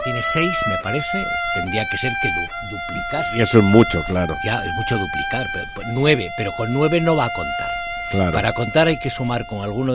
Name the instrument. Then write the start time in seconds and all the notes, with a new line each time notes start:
violin
0.00 E5
0.84 F5
1.66 G5
2.50 F5
4.15 G5
5.80 F5